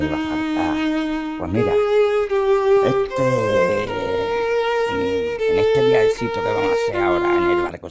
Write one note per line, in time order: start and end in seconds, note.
0.00 1.54 D#4
1.54 2.29 G#4
2.29 3.06 G4
3.10 3.86 C5
3.86 5.38 A#4
5.38 6.15 A4
6.16 6.93 A#4
6.93 7.69 F4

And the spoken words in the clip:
iba a faltar? Pues mira, este. En, en este viajecito que vamos a hacer ahora en el barco